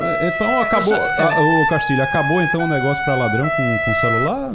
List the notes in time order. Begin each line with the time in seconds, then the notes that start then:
0.00 E5
0.89 F#5
1.29 A5
1.70 G#5
2.58 F#5
3.43 E5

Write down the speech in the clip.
então acabou. Só, é. a, o Castilho, acabou então o negócio para ladrão com, com celular?